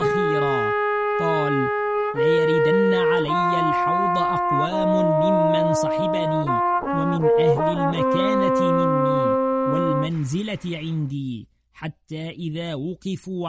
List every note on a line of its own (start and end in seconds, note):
0.00 2.15 G#4
2.15 3.23 A#4
3.27 4.70 F4
4.70 6.46 D#4
6.46 6.82 F4
6.83 7.19 C#4
7.19 7.55 A#3
7.57 7.75 D#4
7.75 7.93 C#4
7.94 10.10 C4